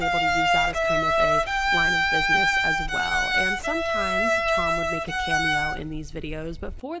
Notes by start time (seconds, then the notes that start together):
0.00 F5
0.74 E5
1.46 G5
2.88 F#5
3.63 E5
5.07 F#5